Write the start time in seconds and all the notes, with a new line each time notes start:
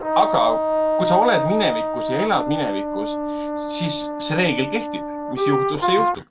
0.00 D#4
2.30 D4
5.36 G4
5.81 F4